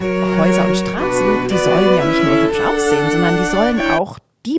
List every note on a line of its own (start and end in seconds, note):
0.00 0.98 F#3
0.00 0.98 F#4
0.00 0.99 A#4
0.00 0.97 C#5
0.97 1.52 B2
0.97 1.48 D4
0.97 1.49 F#4
0.97 1.47 B4
1.49 2.00 B3
1.49 1.99 F#4
1.49 2.24 B4
1.49 1.99 D5
1.99 2.50 C#4
1.99 2.51 E4
1.99 2.49 E5
2.24 3.49 A4
2.51 3.99 D4
2.51 3.76 D4
2.51 3.77 F#5
3.49 3.74 D5
3.75 3.99 E4
3.75 3.99 C#5
3.75 3.99 G5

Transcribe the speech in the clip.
Häuser und Straßen, die sollen ja nicht nur hübsch aussehen, sondern die sollen auch die